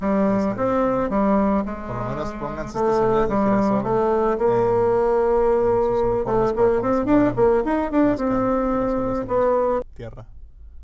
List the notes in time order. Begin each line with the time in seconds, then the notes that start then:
0.00 G3
0.56 C4
1.09 G3
1.65 G#3
2.73 A3
3.28 G3
3.83 A3
4.38 A#3
6.25 A3
6.55 A#3
6.81 C4
7.05 D4
7.36 A#3
7.64 D#4
7.91 D4
8.17 C4
9.27 B3